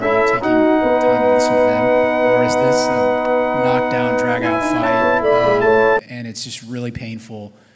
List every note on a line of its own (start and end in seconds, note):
0.00 0.41 C#4
0.00 0.41 E4
0.00 0.40 A4
0.00 0.40 E5
0.41 0.81 D#4
0.41 4.41 D#4
0.41 0.81 F#4
0.41 4.41 F#5
0.81 4.40 B3
0.81 4.81 B4
4.40 4.60 E4
4.40 5.99 E4
4.40 4.81 G#5
4.60 4.79 D#4
4.79 4.99 C#4
4.79 5.21 C#5
4.79 5.22 A5
5.00 5.21 B3
5.21 5.41 A3
5.21 5.62 D5
5.21 5.60 B5
5.44 5.62 G#3
5.60 5.99 A3
5.60 5.99 C#5
5.60 5.99 A5